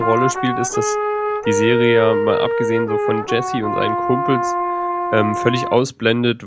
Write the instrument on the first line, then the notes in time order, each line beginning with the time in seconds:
trombone
0.00 F4
0.34 F#4
0.73 G#4
1.43 A#4
2.87 G#4
3.27 F#4
3.62 F4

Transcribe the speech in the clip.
Rolle spielt, ist, dass die Serie ja mal abgesehen so von Jesse und seinen Kumpels ähm, völlig ausblendet,